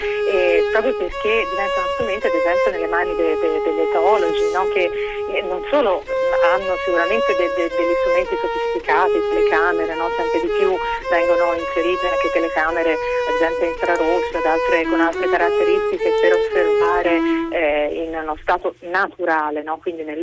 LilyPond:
\new Staff \with { instrumentName = "violin" } { \time 4/4 \tempo 4 = 109 gis'2 cis''2 | c''4 gis'2.~ | gis'2. c''4 | cis''2 c''4 ais'4 |
gis'2 ais'4 gis'8 ais'8 | c''4 cis''2 b'4~ | b'4 ais'4 b'4 e'8 fis'8 | gis'4 a'4 gis'4 e'4 | }